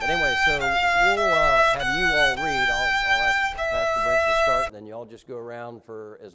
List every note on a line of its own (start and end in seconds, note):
0.00 0.59 G5
0.60 1.17 F5
1.17 1.75 E5
1.79 2.36 F#5
2.36 3.53 G5
3.57 4.70 E5